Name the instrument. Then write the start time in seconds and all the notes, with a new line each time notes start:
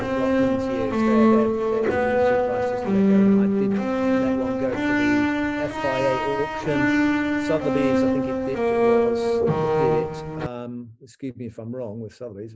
double bass
0.00 C4
0.91 A3
1.89 B3
2.84 G3
3.77 C4
4.74 D4
5.69 D#4
6.65 D4
7.60 C4
8.54 A#3
9.48 D#3